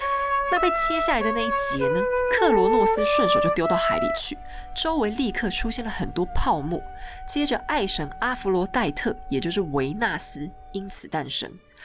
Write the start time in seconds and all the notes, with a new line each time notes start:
0.00 C#5
0.55 E5
1.19 C#5
1.79 B4
2.37 A4
2.96 D5
3.61 E5
4.17 F#5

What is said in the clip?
那被切下来的那一节呢？克罗诺斯顺手就丢到海里去，周围立刻出现了很多泡沫。接着，爱神阿弗罗戴特，也就是维纳斯，因此诞生。